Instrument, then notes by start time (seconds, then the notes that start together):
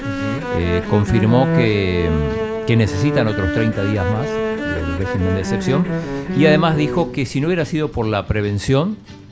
cello
0.00 C#4
0.42 B3
0.61 A3
0.84 G#3
1.06 F#3
1.26 E3
1.67 A3
2.85 D3
3.29 D4
3.75 C#4
3.96 B3
4.16 A3
4.58 D4
4.79 C#4
5.02 B3
5.19 A3
5.44 G3
5.63 F#3
5.87 E3
6.03 C#3
6.27 F#3
6.72 B2